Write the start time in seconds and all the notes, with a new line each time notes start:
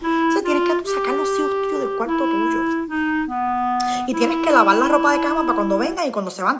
0.01 E4
0.41 F4
0.84 G4
2.05 E4
2.87 D#4
3.27 B3
4.11 E4